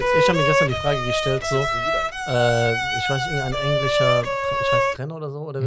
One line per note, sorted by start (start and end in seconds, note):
0.00 0.33 B4
0.33 0.68 C#5
0.69 1.40 D#5
1.41 2.11 E5
2.11 3.52 F#5
3.52 4.22 D5
4.24 4.95 C#5